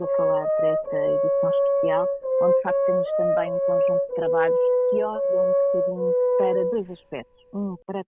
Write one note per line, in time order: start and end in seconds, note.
0.00 0.41 C#5
0.41 0.83 D#5
0.84 2.20 C#5
2.21 2.63 C5
2.63 3.05 C#5
3.05 3.44 D#5
3.44 4.07 C#5
4.09 5.12 B4
5.12 5.96 C#5
5.96 6.80 B4